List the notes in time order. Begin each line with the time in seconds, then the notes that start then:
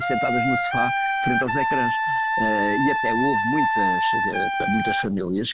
0.00 F5
0.71 G5
1.47 A5
4.32 G5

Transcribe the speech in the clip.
sentadas no sofá frente aos ecrãs. e até houve muitas, muitas famílias